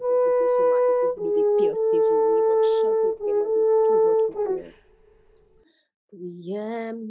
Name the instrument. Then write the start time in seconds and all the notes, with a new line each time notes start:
horn
0.00 B4
1.17 G#4
1.72 A4
3.20 G#4
3.45 A4
4.35 G#4
4.46 F#4